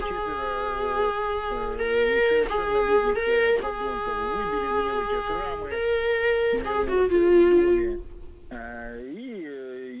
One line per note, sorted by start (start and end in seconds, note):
0.00 1.79 G#4
1.79 2.47 A#4
2.49 3.15 G#4
3.15 3.60 A#4
3.62 5.71 G#4
5.71 6.61 A#4
6.65 6.87 G#4
6.88 7.09 F#4
7.09 7.99 F4